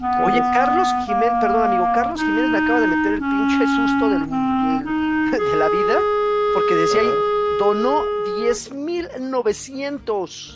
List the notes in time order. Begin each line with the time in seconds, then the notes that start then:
0.00 B3
1.06 A#3
2.15 D#4
3.19 C#4
4.28 C4
4.82 D#4
5.35 G#4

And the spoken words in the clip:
Oye, Carlos Jiménez, perdón amigo, Carlos Jiménez me acaba de meter el pinche susto del, de la vida, porque decía ahí, donó 10.900.